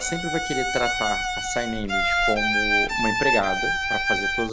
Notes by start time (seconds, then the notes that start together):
0.00 F#5
1.89 F5
2.35 G5
2.89 A5
3.42 G5